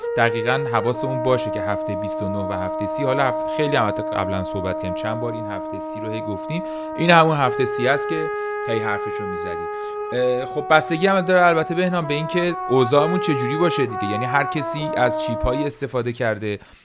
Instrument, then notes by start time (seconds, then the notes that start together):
trombone
0.00 A#4
0.92 D#4
7.43 G#4
10.17 F#4
12.00 E4
12.47 F#4
12.95 G#4
13.88 F#4
14.56 E4
14.79 D#4